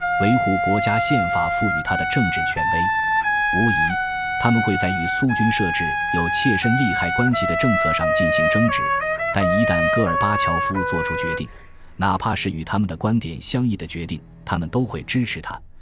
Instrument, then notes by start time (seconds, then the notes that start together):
trumpet
0.00 F5
1.85 F#5
2.55 A5
3.23 G#5
3.89 F#5
5.27 G#5
6.61 F#5
7.32 E5
8.00 D#5
8.68 C#5
9.00 D#5
9.18 E5
9.39 D#5
10.05 C#5
10.74 B4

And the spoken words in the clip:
维护国家宪法赋予他的政治权威。无疑。他们会在与苏军设置有切身利害关系的政策上进行争执，但一旦戈尔巴乔夫做出决定，哪怕是与他们的观点相异的决定，他们都会支持他，